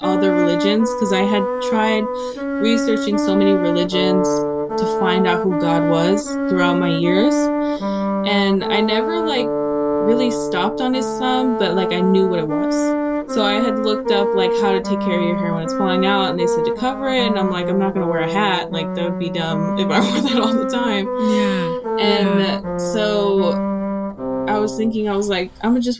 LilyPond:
\new Staff \with { instrumentName = "bassoon" } { \time 4/4 \tempo 4 = 77 d'4 b2 cis'4 | d'4 d4 a4 d'4 | cis'4 d'4 g4 a4 | d2 a2 |
d'4 c'4 ais4 g4 | c'4 ais8 gis8 g8 f8 e4 | fis4 g4 c'4 b4 | a8 g8 f4 g4 c4 | }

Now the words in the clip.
other religions because I had tried researching so many religions to find out who God was throughout my years. And I never like really stopped on Islam, but like I knew what it was. So I had looked up like how to take care of your hair when it's falling out and they said to cover it and I'm like I'm not going to wear a hat, like that would be dumb if I wore that all the time. Yeah. And yeah. so I was thinking I was like I'm going to just